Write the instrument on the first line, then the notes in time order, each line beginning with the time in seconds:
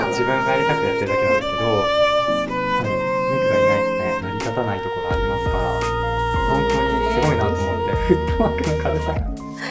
violin
0.00 A#4
1.06 C5
1.41 D5
2.49 B4
2.84 C5
4.22 A#4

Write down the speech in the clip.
もう自分がやりたくてやってるだけなんだけどやっぱりメグがいないとね成り立たないところありますから本当にすごいなと思って、フットワークの軽さが。